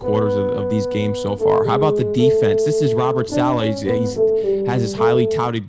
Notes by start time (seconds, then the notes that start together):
0.02 B3
1.39 A3
1.64 G#3
2.18 A3
3.31 D4
3.56 C#4
3.86 B3
4.16 A3
4.42 G3
4.97 A3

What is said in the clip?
quarters of, of these games so far? How about the defense? This is Robert Saleh. He's, he's has his highly touted